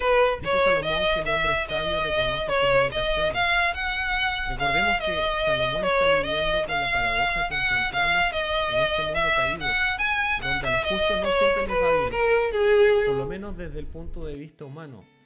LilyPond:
\new Staff \with { instrumentName = "violin" } { \time 4/4 \tempo 4 = 144 b'4 cis''4 dis''4 e''4 | dis''2 cis''4 dis''4 | f''4 fis''2 f''4 | dis''2 cis''4 dis''4 |
f''2 fis''4 f''4 | dis''2 e''4 fis''4 | gis''4 fis''8 e''8 dis''4 cis''4 | b'4 ais'4 gis'2 | }